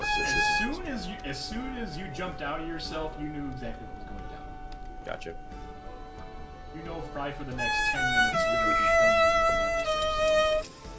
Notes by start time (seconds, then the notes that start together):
0.00 G#5
0.75 F#5
7.58 G#5
7.95 F#5
8.33 E5
9.84 D#5